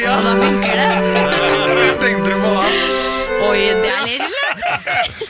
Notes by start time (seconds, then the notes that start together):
0.00 G3 G4 B4 D5
0.64 F#3 A4
0.99 B4
1.30 D3 G4 C5
1.62 F#4
1.95 G3 G4 B4
2.60 C4 C5 E5
3.25 B3 A4 F#5
3.60 A3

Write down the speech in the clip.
Ja. Og da funker det. Hvem tenkte du på da? Oi, det er litt slett.